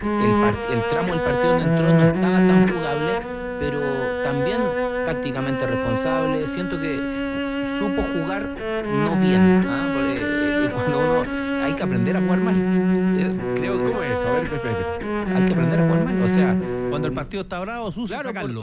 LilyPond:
\new Staff \with { instrumentName = "cello" } { \time 4/4 \tempo 4 = 112 gis4 ais4 b4 e4 | fis4 ais4 b2~ | b2 c'2 | cis'1 |
a8 gis8 fis4 cis'4 d'4 | b4 cis'4 fis2~ | fis4 b,4 b4 ais4 | gis8 fis8 e4 fis4 b,4 | }